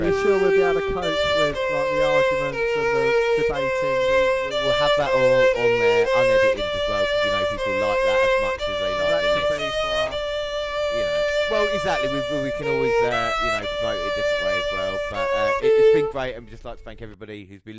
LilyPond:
\new Staff \with { instrumentName = "violin" } { \time 4/4 \tempo 4 = 119 g'2 d''4 c''4~ | c''4 ais'2 c''4~ | c''4 d''4 c''4 ais'4 | c''4 d''2 c''4~ |
c''4 d''2 dis''4 | d''1~ | d''4 ais'4 e''4 d''4~ | d''2 cis''4 a'4 | }